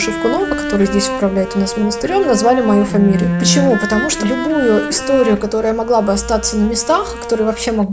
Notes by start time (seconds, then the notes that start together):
0.00 E4
0.39 D4
0.83 C4
1.23 A#3
2.07 C4
2.88 F3
3.70 F4
4.13 E4
4.50 D4
4.97 C4
5.36 A#3